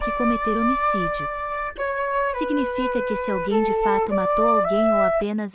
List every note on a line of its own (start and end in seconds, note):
0.00 1.73 D5
1.77 2.33 C#5
2.33 3.50 B4
3.50 4.08 A4
4.09 4.64 D5
4.64 5.22 E5